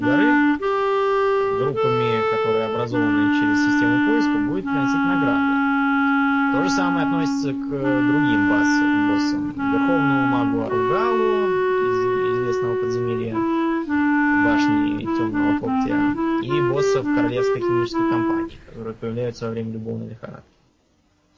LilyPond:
\new Staff \with { instrumentName = "clarinet" } { \time 4/4 \tempo 4 = 104 d'4 g'2 a'4~ | a'4 d'2. | cis'1~ | cis'4. d'2~ d'8~ |
d'8 cis'2 fis'4.~ | fis'2. e'4 | d'2 e'8 d'8 c'8 d'8 | e'8 f'8 g'8 d'8 g'8 f'8 e'4 | }